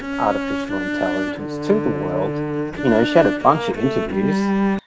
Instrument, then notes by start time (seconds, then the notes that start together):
cello
0.00 C#4
0.67 D4
1.37 D3
2.76 D4
3.40 A#3
3.75 A3
4.11 G3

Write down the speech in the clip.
artificial intelligence to the world. You know, she had a bunch of interviews